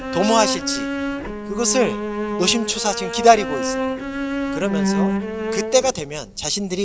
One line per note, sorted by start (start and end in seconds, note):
0.00 0.58 C4
0.58 1.20 C#4
1.26 2.72 G#3
2.72 3.34 A#3
3.36 3.97 C4
4.00 4.60 C#4
4.60 5.20 G3
5.20 5.81 A3